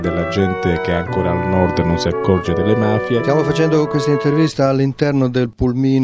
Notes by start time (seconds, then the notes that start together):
0.00 E3 G4 C#5 E5
0.35 F#3 F#4 A#4 F#5
0.71 E4
1.05 B2 D4 F#4 B4
1.74 B3
2.08 A3 C#4 C#5
2.42 G#3 B3 E4 D5
2.76 F#3 F#4
3.12 E3 E4 G#4
3.81 A3 A4 C#5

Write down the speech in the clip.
della gente che ancora al nord non si accorge delle mafie. Stiamo facendo questa intervista all'interno del pulmino